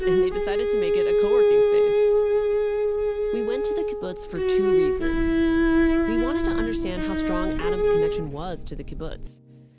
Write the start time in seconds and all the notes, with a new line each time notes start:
0.00 F#4
0.31 G#4
4.35 F#4
5.00 E4
6.95 D#4
7.60 G#4